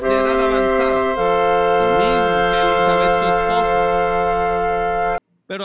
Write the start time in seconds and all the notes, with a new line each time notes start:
0.00 C4 G4 C5 E5
1.15 F3 A4 F5